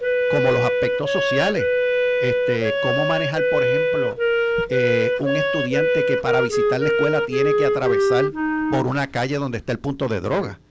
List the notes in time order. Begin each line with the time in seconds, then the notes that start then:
0.00 B4
1.03 C#5
1.56 B4
2.61 C#5
3.35 B4
4.16 A#4
4.69 B4
5.24 C#5
5.70 B4
6.24 A#4
6.49 G#4
6.77 A#4
7.29 G#4
7.80 G4
8.31 D#4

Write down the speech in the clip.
como los aspectos sociales, este, cómo manejar, por ejemplo, eh, un estudiante que para visitar la escuela tiene que atravesar por una calle donde está el punto de droga.